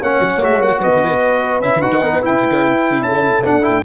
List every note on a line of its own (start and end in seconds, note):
0.00 0.20 A#3
0.00 0.42 C#4
0.00 0.79 C#5
0.00 0.43 F#5
0.20 0.40 F#3
0.41 0.60 G#3
0.41 1.62 F#4
0.41 0.61 E5
0.60 0.80 A#3
0.60 0.82 F#5
0.79 1.59 B3
0.79 3.01 B4
0.79 1.61 D#5
1.59 1.79 C#4
1.59 1.81 E4
1.59 1.81 E5
1.81 2.01 D#4
1.81 2.01 F#4
1.81 2.22 F#5
2.01 2.21 B3
2.01 2.21 D#4
2.21 3.42 E4
2.21 3.01 E4
2.21 3.02 G5
3.01 3.41 C#4
3.01 3.82 A4
3.01 3.42 A5
3.43 3.61 D4
3.43 3.82 D4
3.43 3.65 F#5
3.61 3.82 E4
3.61 3.82 G5